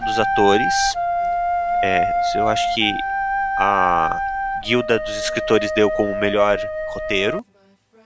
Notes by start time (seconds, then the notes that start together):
0.00 G5
0.93 F5
2.79 G5
4.62 D#5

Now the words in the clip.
dos Atores. É, isso eu acho que a Guilda dos Escritores deu como melhor roteiro.